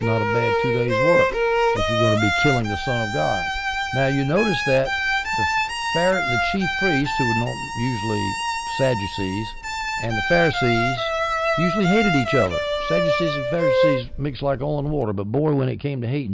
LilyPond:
\new Staff \with { instrumentName = "violin" } { \time 4/4 \tempo 4 = 137 ais'2 c''4 ais'4 | dis''4 f''4 g''2~ | g''2 gis''4 g''4 | a''4 ais''4 f''4 g''4 |
a''4 ais''2.~ | ais''2 a''4 g''4 | f''4 e''2 f''4 | e''8 d''2~ d''8 c''4 | }